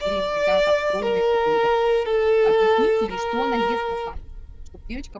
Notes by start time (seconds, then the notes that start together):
0.00 D5
1.02 A#4
2.05 A4
3.09 A#4